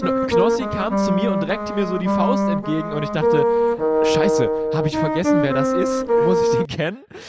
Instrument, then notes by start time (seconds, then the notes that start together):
bassoon
0.00 C4
0.29 A#3
0.59 G#3
0.89 G3
1.47 G#3
2.03 G3
2.61 G#3
3.19 A#3
3.77 D#3
4.91 D#4
5.23 D4
5.48 C4
6.07 A#3